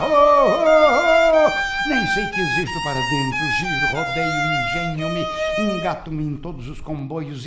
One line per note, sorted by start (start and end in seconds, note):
0.00 0.65 D#5
0.65 1.32 F5
1.33 2.32 G5
2.32 2.65 G#5
2.65 3.32 A#5
3.32 3.63 G#5
3.63 3.95 G5
3.95 4.95 F5
4.98 5.98 D#5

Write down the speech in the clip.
Ho. Nem sei que existo para dentro. Giro, rodeio, engenho-me, engato-me em todos os comboios,